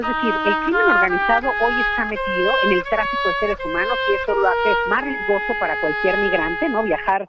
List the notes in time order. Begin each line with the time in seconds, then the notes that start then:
0.02 D#4
0.71 F4
1.08 G4
1.41 G#4
2.15 C5
2.84 C#5
3.58 C5
4.27 A#4
4.99 G#4